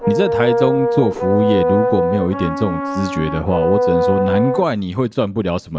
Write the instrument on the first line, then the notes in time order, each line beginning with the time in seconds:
trombone
0.00 A#3
1.16 B3
2.30 C#4
3.49 B3